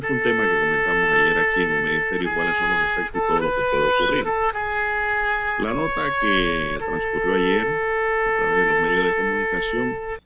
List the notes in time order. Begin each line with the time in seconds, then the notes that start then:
0.02 A4
2.24 G#4
3.13 A4
3.40 B4
4.25 A4
4.53 G#4
5.66 C#5
6.79 A4